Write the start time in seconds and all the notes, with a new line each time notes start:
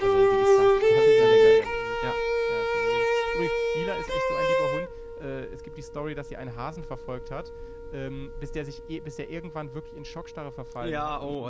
0.00 G4
0.81 A4
1.64 A#4
4.08 C5
4.86 A#4